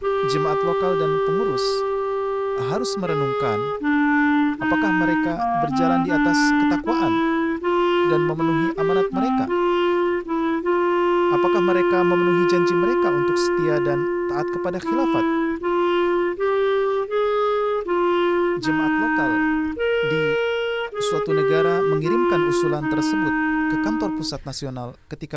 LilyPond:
\new Staff \with { instrumentName = "clarinet" } { \time 4/4 \tempo 4 = 79 g'1 | gis'4 d'4 dis'4 ais8 c'8 | d'4 e'4 f'4 e'8 g'8 | c'8 f'4 e'8 f'2~ |
f'2.~ f'8 e'8~ | e'8 f'4 g'4 gis'4 f'8~ | f'8 dis'4. ais'4. gis'8 | g'4 f'4 dis'2 | }